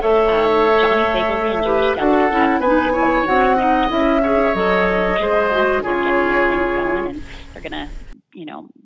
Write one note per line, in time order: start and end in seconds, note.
0.00 1.96 A3
0.00 1.61 A4
0.00 1.62 C#5
0.00 1.94 E5
1.64 1.97 G4
1.64 1.96 B4
1.94 2.31 D4
1.94 2.29 F#4
1.94 2.60 A4
1.94 2.59 F#5
2.30 2.59 C#4
2.30 2.62 E4
2.59 3.24 B3
2.59 2.92 D#4
2.59 2.92 B4
2.59 3.25 G#5
2.92 3.24 E4
2.92 3.56 C#5
3.24 3.90 C4
3.24 3.56 F#4
3.24 3.90 F#5
3.56 3.87 D#4
3.56 4.21 D#5
3.87 4.54 C#4
3.87 4.20 E4
3.87 4.54 E5
4.22 4.54 G#4
4.22 5.19 C#5
4.54 5.18 F#3
4.54 5.18 A4
4.54 5.83 D#5
5.18 5.83 G#3
5.18 5.51 G#4
5.18 5.83 C5
5.51 5.83 F#4
5.83 7.13 C#3
5.83 7.12 F4
5.83 7.12 G#4
5.83 7.12 C#5